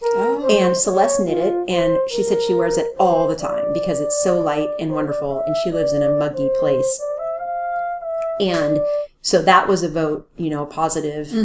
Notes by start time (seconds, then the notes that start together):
0.01 A#4
0.41 C5
0.85 C#5
1.26 F4
1.69 C5
2.10 A#4
2.96 C5
3.39 D5
4.88 C5
5.06 D5
5.30 E5
5.72 D5
6.32 C5
6.98 D5
7.18 E5
7.39 F5
8.01 E5
8.47 D5